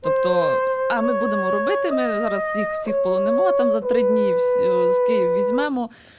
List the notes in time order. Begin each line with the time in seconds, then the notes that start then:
0.03 C5
0.96 C#5
1.90 D#5
2.86 C#5
3.82 B4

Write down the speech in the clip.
Тобто, а ми будемо робити, ми зараз всіх всіх полонимо, там за три дні з Київ візьмемо.